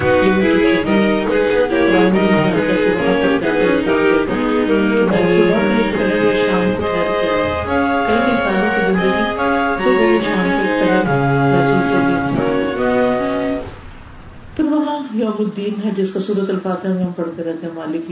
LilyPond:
<<
  \new Staff \with { instrumentName = "clarinet" } { \time 4/4 \tempo 4 = 141 b'4. cis''8 dis''4 b'4 | cis''4 dis''4 b'4 cis''4 | b'4 ais'4 gis'4 ais'4 | cis''2 c''2 |
dis''2 f''2 | fis''4 gis''4 f''4 ais''4 | gis''4. fis''8 f''2~ | f''4 cis''4 dis''2 | }
  \new Staff \with { instrumentName = "violin" } { \time 4/4 fis'4 gis'4 ais'4 gis'4 | g'8 gis'8 ais'4 gis'4. g'8 | gis'4 g'4 dis'2 | gis'4 ais'4 gis'2 |
c''2 cis''2~ | cis''4 dis''4 cis''2~ | cis''4 c''4 gis'2~ | gis'4 fis'2. | }
  \new Staff \with { instrumentName = "viola" } { \time 4/4 dis'4 e'4 dis'2 | e'4 dis'2 cis'4 | dis'2 b4 ais4 | f'4 dis'2. |
gis'1 | ais'4 gis'2 fis'8 f'8 | dis'8 cis'8 dis'4 cis'2~ | cis'2 b4 cis'4 | }
  \new Staff \with { instrumentName = "double bass" } { \time 4/4 b4 e'4 g4 gis8 b8 | ais8 gis8 g8 dis8 gis4 ais4 | b8 cis'8 dis'4 gis4 g4 | f4 g4 gis2~ |
gis2 cis'4 c'4 | ais4 c'4 cis'4 fis4 | gis2 cis2 | cis'4 ais4 b2 | }
>>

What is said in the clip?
لمیٹڈ زندگی ہے۔ قرآن مجید میں آتا ہے کہ وہاں پر جا کر انسان کہے گا کہ میں صبح کا ایک پہر یا شام کو ٹھہر کے آیا ہوں۔ کئی کئی سالوں کی زندگی صبح یا شام کا ایک پہر محسوس ہوگی انسان کو۔ پھر وہاں یوم الدین ہے، جس کا صورت الفاتح میں ہم پڑھتے رہتے ہیں، مالک